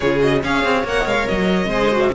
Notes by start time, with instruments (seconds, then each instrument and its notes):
0.00 cello C#3, viola F4, violin G#4 C#5
0.18 viola F#4, violin D#5
0.42 cello C#4, viola G#4, violin C#5 F5
0.64 cello C4
0.83 cello A#3, viola A#4, violin F#5
1.05 cello G#3, violin F5
1.27 cello F#3, violin D#5
1.66 cello G#3, violin C5
1.73 viola G#4
1.92 viola F#4